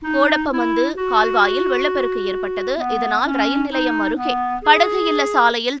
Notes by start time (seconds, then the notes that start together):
0.02 D#4
0.50 E4
0.94 F#4
2.77 B3
3.23 C#4
3.69 D#4
4.15 B3
4.62 G#4